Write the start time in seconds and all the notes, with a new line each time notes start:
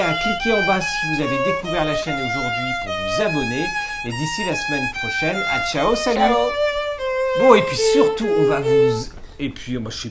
0.00 F5
0.39 G5
0.80 G#5
1.21 C#5
1.64 D#5
2.06 F5
2.86 D#5
3.26 G#5
4.10 A#5
4.51 G#5
4.94 G5
5.33 F5
5.75 D#5
6.18 D5
6.98 C5
7.77 A4
8.22 G#4
8.62 A4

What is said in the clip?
à cliquer en bas si vous avez découvert la chaîne aujourd'hui pour vous abonner. Et d'ici la semaine prochaine, à ciao, salut. Ciao. Bon, et puis surtout, on va vous. Et puis, moi, je sais